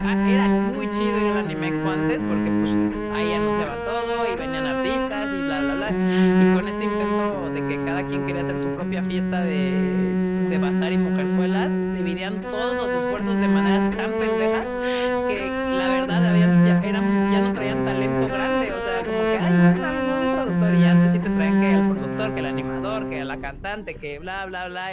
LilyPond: \new Staff \with { instrumentName = "cello" } { \time 4/4 \tempo 4 = 82 g4 gis4 dis4 gis,4 | gis4 ais4 c'4 cis'4 | fis4 gis4 cis2 | fis1~ |
fis4 b4 g4 a4 | b4 c'4 f4 g4 | c4 c'8 ais8 a8 f8 c'4 | f4 g4 c2 | }